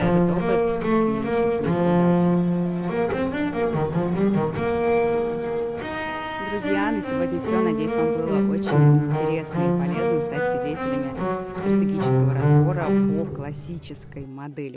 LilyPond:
\new Staff \with { instrumentName = "double bass" } { \time 4/4 \tempo 4 = 145 f4 ais4 a4 ais4 | f2. ais8 c'8 | d'8 ais8 dis8 f8 g8 dis8 ais4~ | ais2 dis'2 |
d'4 c'4 a4 ais4 | g4 d4 dis4 f4 | ais4 b4 c'4 fis4 | g4 c4 d4 g4 | }